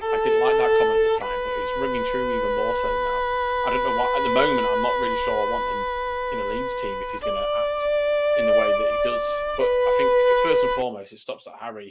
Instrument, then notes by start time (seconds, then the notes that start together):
violin
0.00 A4
1.21 B4
7.21 D5
9.59 B4